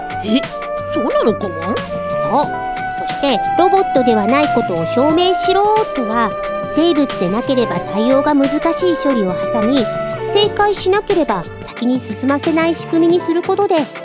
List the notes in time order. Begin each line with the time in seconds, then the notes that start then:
0.00 F#5
0.25 E5
0.49 D5
1.39 C#5
1.88 D5
2.35 F#5
3.29 G5
3.76 F#5
4.23 F5
4.70 E5
5.16 F5
5.64 D5
7.37 C5
7.85 D5
8.36 E5
8.59 D5
8.79 C5
9.27 D5
9.72 E5
10.16 A4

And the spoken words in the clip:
えそうなのかわそう。そしてロボットではないことを証明しろとは生物でなければ対応が難しい処理を挟み正解しなければ先に進ませない仕組みにすることで